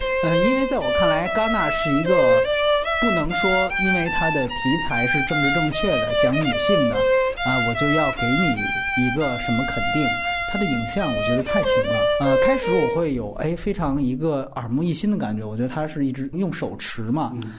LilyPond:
\new Staff \with { instrumentName = "violin" } { \time 4/4 \tempo 4 = 147 c''2 d''4 e''4~ | e''4 c''4 d''4 e''4 | f''4 g''4 a''4 ais''4 | g''4 f''4 dis''4 d''8 dis''16 f''16 |
d''4 c''4 f''4 e''4 | f''4 g''4. f''4.~ | f''2. dis''4 | d''8 c''8 d''4 c''4 ais'4 | }